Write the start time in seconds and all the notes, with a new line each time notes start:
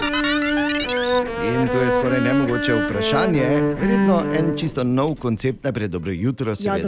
0.00 D4
0.84 B3
1.26 A#3
1.67 B3
2.06 C#4
2.50 D4
2.93 A3
3.34 D3
3.80 G3
4.18 D3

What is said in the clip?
In tu je skoraj nemogoče vprašanje, verjetno en čisto nov koncept, najprej dobro jutro, seveda.